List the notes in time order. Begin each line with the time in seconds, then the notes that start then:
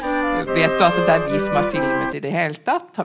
0.00 B3 D4 D5 G5
0.22 F5
0.44 C4 G4 C5 D#5
0.87 F3 G#4 D5
1.28 G3 G4 B4
1.52 F4
1.70 C3 E4 G4 C5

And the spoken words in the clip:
Vet du at det er vi som har filmet i det hele tatt?